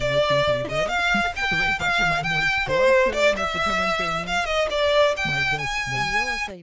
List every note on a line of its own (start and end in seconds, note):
0.00 0.67 D5
0.68 0.88 D#5
0.88 1.33 F5
1.36 1.79 G5
1.79 2.23 F5
2.23 2.67 G5
2.67 3.12 C5
3.12 3.35 D5
3.36 4.26 E5
4.26 4.45 F5
4.45 4.68 D#5
4.70 5.15 D5
5.16 5.58 G5
5.58 6.48 G#5